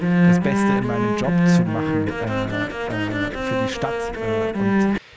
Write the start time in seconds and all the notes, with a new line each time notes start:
0.00 F3
0.41 G3
0.82 G#3
1.26 F3
1.65 D#3
2.09 A#3
2.27 C4
2.50 D4
2.70 A#3
2.91 D#4
3.11 D4
3.34 C4
3.72 A#3
4.14 A3
4.54 G3